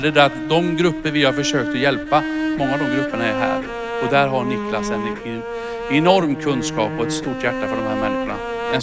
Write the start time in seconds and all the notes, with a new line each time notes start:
0.00 D#4
1.03 D4
2.06 D#4
2.61 D4
3.10 C4
3.65 A#3
4.12 G#3
5.17 A#3
6.19 D#3
7.25 C4
8.30 A#3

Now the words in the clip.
det att de grupper vi har försökt att hjälpa, många av de grupperna är här. Och där har Niklas en, en enorm kunskap och ett stort hjärta för de här människorna. En